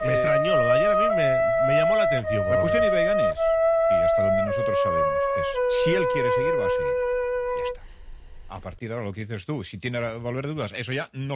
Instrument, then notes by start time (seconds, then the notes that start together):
flute
0.00 D#5
1.09 E5
2.22 D#5
3.35 E5
4.47 C#5
5.54 B4